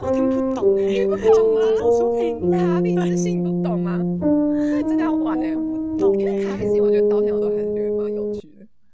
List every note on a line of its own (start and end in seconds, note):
0.02 0.60 C4
0.60 1.20 G3
1.22 1.81 A3
1.81 2.40 A#3
2.40 4.20 F3
4.21 4.81 D4
4.81 5.98 D#4
5.98 6.58 G3
6.59 8.39 G#3